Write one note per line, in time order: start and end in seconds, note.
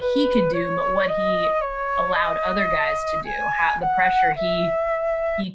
0.00 0.53 B4
0.53 1.07 C#5
1.07 1.61 D#5
1.61 2.14 C#5
2.14 3.23 D#5
3.25 3.79 G#5
3.80 4.34 F#5
4.35 5.44 E5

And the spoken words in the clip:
he could do, but what he allowed other guys to do. How the pressure he he